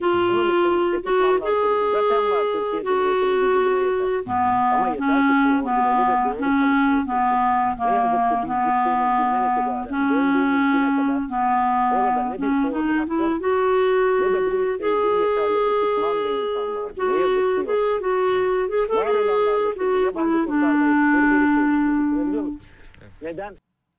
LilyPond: \new Staff \with { instrumentName = "clarinet" } { \time 4/4 \tempo 4 = 85 f'4. fis'8 gis'2 | fis'2 b4 cis'4 | b4 cis'4 b4 ais4 | b2 cis'2 |
b4. cis'8 dis'8 e'8 fis'4~ | fis'4 gis'2. | fis'4 gis'8 fis'4 gis'16 a'16 gis'4 | fis'8 e'8 d'2. | }